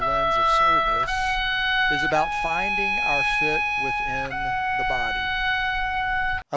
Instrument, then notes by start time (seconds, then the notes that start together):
oboe
0.00 E5
1.07 F#5
2.14 G#5
4.30 F#5